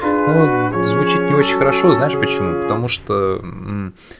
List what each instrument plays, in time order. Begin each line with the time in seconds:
0.00 tuba D4, trombone F4, horn G#4, trumpet B4
0.37 trombone F#4, horn F#4
0.70 tuba F3, trombone C#4, horn G#4, trumpet C#5
1.40 tuba F#3, horn F#4, trumpet A4
2.12 tuba C#3, trumpet G#4
2.49 horn F4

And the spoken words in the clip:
Ну, звучит не очень хорошо, знаешь почему? Потому что, ну